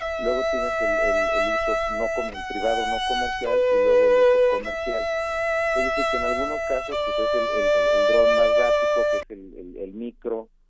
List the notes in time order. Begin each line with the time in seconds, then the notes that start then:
0.00 E5
2.33 F#5
3.45 B4
4.64 E5
6.91 D5